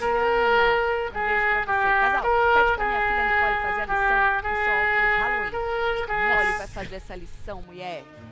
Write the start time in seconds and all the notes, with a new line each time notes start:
0.00 A#4
1.14 G#4
1.66 G4
2.23 A#4
2.77 G#4
3.87 G4
4.43 G#4
5.52 A#4
6.08 G#4